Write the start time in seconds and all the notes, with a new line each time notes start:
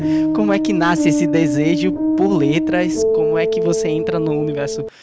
0.00 D#4
0.95 D4
1.94 D#4
2.95 A3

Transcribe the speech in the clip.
Como é que nasce esse desejo por letras? Como é que você entra no universo